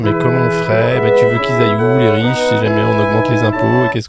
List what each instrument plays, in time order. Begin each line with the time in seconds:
0.00 tuba E3, trombone E4, horn G#4, trumpet B4
0.69 tuba F#3, horn A4
0.89 tuba G#3, trombone B3, horn B4, trumpet E5
1.33 tuba C#4, trombone E4, horn G#4
1.57 tuba B3
1.77 tuba A3, horn C#5, trumpet F#5
2.21 tuba B3, trombone D#4, horn B4
2.64 tuba E4, trombone E4, trumpet G#5
3.10 tuba D#4
3.51 tuba C#4, horn C#5, trumpet A5